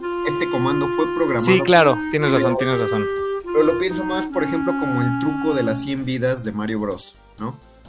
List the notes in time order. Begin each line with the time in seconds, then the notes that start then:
0.00 F4
1.72 D#4
2.18 F4
2.56 G4
3.43 F4
3.86 D#4
4.28 C#4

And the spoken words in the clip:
este comando fue programado. Sí, claro, tienes razón, tienes razón. Pero lo pienso más, por ejemplo, como el truco de las 100 vidas de Mario Bros, ¿no?